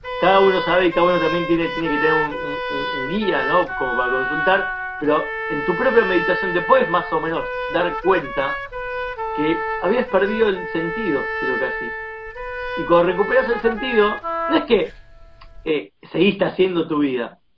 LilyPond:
\new Staff \with { instrumentName = "oboe" } { \time 4/4 \tempo 4 = 131 b'2 c''4. b'8 | a'4 b'2 a'4 | fis'2. a'4~ | a'1 |
b'4 a'8 b'8 cis''4 b'4 | a'2 b'4 a'4~ | a'2. b'4~ | b'8 a'4 gis'16 fis'16 gis'4 e'4 | }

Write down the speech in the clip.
cada uno sabe y cada uno también tiene, tiene que tener un, un guía, ¿no? Como para consultar, pero en tu propia meditación te puedes más o menos dar cuenta que habías perdido el sentido de lo que hacías. Y cuando recuperas el sentido, no es que eh, seguiste haciendo tu vida.